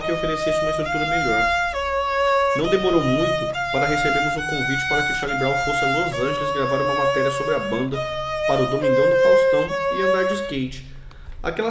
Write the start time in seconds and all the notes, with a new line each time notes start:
0.00 D#5
0.85 F5
1.73 C#5
2.64 D#5
3.54 F5
4.37 F#5
5.27 F5
6.12 C#5
7.93 D#5
8.81 C5
9.68 C#5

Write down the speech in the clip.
que oferecesse uma estrutura melhor. Não demorou muito para recebermos um convite para que o Charlie Brown fosse a Los Angeles gravar uma matéria sobre a banda para o Domingão do Faustão e andar de skate. Aquela